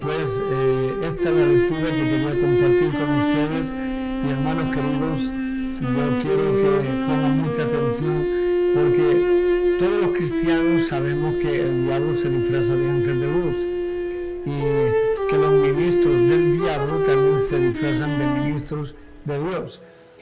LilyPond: \new Staff \with { instrumentName = "viola" } { \time 4/4 \tempo 4 = 103 g'2 f'4 dis'4 | f'4 d'4 c'2~ | c'2 b8. g4 c'16~ | c'8. ais4 f'2~ f'16~ |
f'4.~ f'16 e'4 f'4~ f'16~ | f'1~ | f'4 a'4 g'4 f'4~ | f'8 g'16 gis'16 g'4 f'8 dis'8 d'4 | }